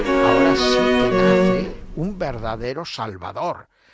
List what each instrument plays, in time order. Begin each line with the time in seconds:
0.00 cello A#3, viola C#4, violin F#4 C#5
0.56 viola B3, cello B3, violin D#5
1.10 cello F#3, viola A#3, violin C#5